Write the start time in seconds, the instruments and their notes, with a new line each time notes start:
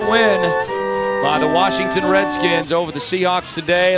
0.00 tuba A3, trombone F#4, horn C5, trumpet A5
0.66 tuba G3, trombone G4, horn B4, trumpet A#5
1.31 tuba C4, horn E5, trumpet A5
1.99 tuba D4, trombone F#4, horn D5
2.35 horn C5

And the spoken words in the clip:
win by the Washington Redskins over the Seahawks today.